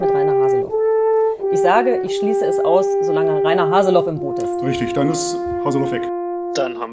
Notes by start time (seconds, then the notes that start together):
0.00 G4
0.69 A4
1.39 G4
1.73 F#4
2.06 G4
4.15 F4